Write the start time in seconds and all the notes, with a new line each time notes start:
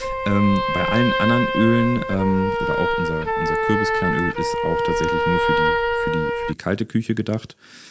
0.00 C5
2.18 A#4
3.25 A4
4.35 A#4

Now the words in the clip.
Ähm, bei allen anderen Ölen ähm, oder auch unser, unser Kürbiskernöl ist auch tatsächlich nur für die, für die, für die kalte Küche gedacht.